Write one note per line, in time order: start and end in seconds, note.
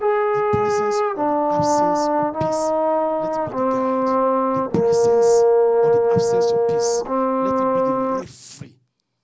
0.00 1.16 G#4
1.16 2.33 D4
2.33 3.50 D#4
3.52 4.70 C4
4.70 7.05 A#3
7.06 8.22 C4